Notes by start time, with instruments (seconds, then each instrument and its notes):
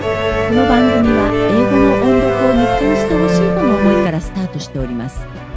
0.00 cello A3, viola A4, violin C#5, flute E5
0.51 cello D4, violin D5, flute F5
0.79 cello C4, flute E5
1.02 cello B3, viola D4, violin G4, flute D5
1.26 cello A3, violin A4
1.53 cello G3, viola G4, violin B4
2.02 cello C4, violin C5, flute E5
2.28 cello B3
2.55 cello A3, viola A4, flute F5
2.81 cello G3, flute E5
3.09 cello F3, flute D5
3.57 cello G3, viola G4, violin B4
3.82 viola F4